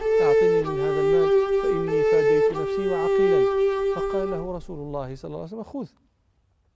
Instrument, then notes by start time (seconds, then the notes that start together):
viola
0.00 A4
0.64 G4
1.87 A4
2.53 G4